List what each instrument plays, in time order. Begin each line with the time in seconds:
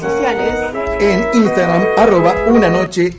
0.00 tuba A#3, trombone C#4, horn A#4, trumpet F#5
0.37 tuba B3, trombone D#4
0.71 tuba C#4, trombone E4, horn G#4, trumpet E5
1.07 horn A#4
1.43 tuba B3, trombone F#4, horn B4, trumpet D#5
1.78 tuba A3
2.15 tuba G#3, trombone G#4, trumpet E5
2.48 trombone F#4, trumpet D#5